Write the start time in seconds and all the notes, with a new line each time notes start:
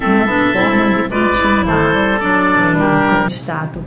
0.00 A3 C4 A4 E5
0.25 B3 D4
0.54 C4 E4
1.09 G#3 F4 B4 D5
1.36 E4
1.66 A3 A4 C5
1.93 G3
2.19 F#3 D4 D5
2.73 G3 G4
2.79 A#4